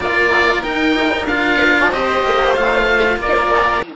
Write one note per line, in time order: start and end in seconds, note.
0.00 0.63 A#3
0.00 0.62 F4
0.00 1.89 A#4
0.00 0.62 D5
0.62 1.26 D#4
0.62 1.26 G5
1.26 1.89 D4
1.26 1.92 F4
1.26 1.91 F5
1.89 2.22 C4
1.89 2.56 G4
1.89 3.16 C5
1.89 2.54 D#5
2.22 2.54 A#3
2.54 3.17 A3
2.54 3.83 F4
2.54 3.17 F5
3.17 3.81 A#3
3.17 3.83 D5
3.24 3.83 A#4